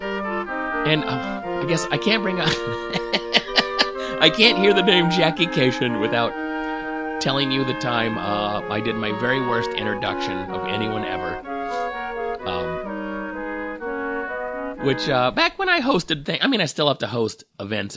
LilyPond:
<<
  \new Staff \with { instrumentName = "flute" } { \time 4/4 \tempo 4 = 126 d''4 dis''4 f''4. dis''8 | d''1~ | d''16 dis''4 f''4 g''4 gis''8.~ | gis''4~ gis''16 g''2 gis''8.~ |
gis''2. ais''4~ | ais''8 gis''4. fis''2 | f''4 fis''8 f''8 dis''4 cis''4 | b'4 cis''4 dis''4 b'4 | }
  \new Staff \with { instrumentName = "oboe" } { \time 4/4 ais'8 a'8 g'4 c''4 ais'8 a'8 | ais'2.~ ais'16 d''8.~ | d''16 c''4 ais'2 gis'8.~ | gis'16 ais'2. c''8.~ |
c''2 cis''2~ | cis''4 b'4 ais'4 c''4 | cis''2 b'4 ais'4 | gis'4 fis'2 gis'4 | }
  \new Staff \with { instrumentName = "clarinet" } { \time 4/4 g'8 f'8 dis'8 d'8 c'4 f'4~ | f'2.~ f'16 g'8.~ | g'4~ g'16 f'4 dis'8 d'8 dis'8.~ | dis'16 f'4 dis'2~ dis'8.~ |
dis'2 gis'4. fis'8~ | fis'4 f'4 fis'2 | gis'4 ais'8 gis'8 fis'4 dis'4~ | dis'4 cis'4 b8 cis'8 dis'4 | }
  \new Staff \with { instrumentName = "bassoon" } { \time 4/4 g4 c'8 ais8 a8 g8 f4 | ais2.~ ais16 b8.~ | b16 c'4 d'4 dis'4 c'8.~ | c'16 d'4 dis'4 dis4 gis8.~ |
gis4 f2 fis8 gis8 | ais8 b8 cis'4 fis4 dis'4 | cis'8 b8 ais4 b4 g4 | gis4 ais4 b4 gis4 | }
>>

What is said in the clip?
and um, I guess I can't bring up. I can't hear the name Jackie Kashian without telling you the time uh, I did my very worst introduction of anyone ever. Um, which uh, back when I hosted things, I mean, I still have to host events